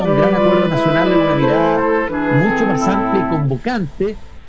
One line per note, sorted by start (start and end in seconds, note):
0.00 0.71 G3
0.00 0.35 G4
0.00 1.75 B4
0.00 0.69 D5
0.35 0.70 F4
0.70 1.39 G#3
0.70 2.07 E4
0.70 1.04 E5
1.04 1.39 D5
1.39 2.07 A3
1.39 2.07 C5
1.75 2.10 A4
2.07 2.76 E3
2.07 2.42 D4
2.07 2.78 G#4
2.07 2.41 B4
2.42 3.46 C4
2.42 3.47 A4
2.78 3.48 A2
2.78 3.47 E4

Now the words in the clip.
a un gran acuerdo nacional en una mirada mucho más amplia y convocante